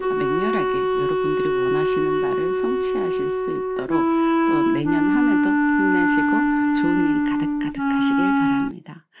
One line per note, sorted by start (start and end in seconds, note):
0.00 3.87 F#4
3.88 4.82 E4
4.82 7.72 D4
7.74 8.71 C#4